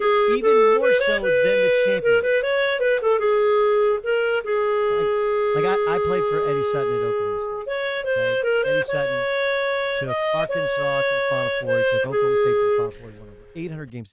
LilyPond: \new Staff \with { instrumentName = "clarinet" } { \time 4/4 \tempo 4 = 149 gis'4 a'4 b'8 cis''8 b'4~ | b'4 ais'8 b'8 cis''4 b'8 a'8 | gis'2 ais'4 gis'4~ | gis'1~ |
gis'2. cis''4 | c''4 ais'8 c''8 cis''2~ | cis''4 dis''4 cis''2~ | cis''4 c''4 gis'2 | }